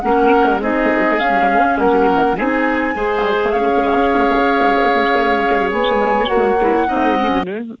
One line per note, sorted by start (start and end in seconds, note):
0.00 0.59 A#3
0.00 0.59 C#4
0.00 0.61 A#4
0.00 0.58 F#5
0.59 1.18 C4
0.59 1.19 D#4
0.59 1.78 G#4
0.59 1.19 D#5
1.19 1.78 C#4
1.19 2.36 C#4
1.19 1.77 F5
1.78 2.37 A#3
1.78 2.36 A#4
1.78 2.36 F#5
2.36 2.95 C4
2.36 2.95 D#4
2.36 2.95 G#4
2.36 3.51 G#5
2.95 3.53 G#3
2.95 6.26 G#4
2.95 3.52 C5
3.51 5.72 C#4
3.51 6.87 C#5
3.51 5.69 F5
5.72 6.29 B3
5.72 6.27 G#5
6.26 6.87 A#3
6.26 6.56 F#4
6.26 7.44 F#5
6.61 6.87 E4
6.87 7.44 C4
6.87 7.16 D#4
6.87 7.44 D#5
7.19 7.44 C#4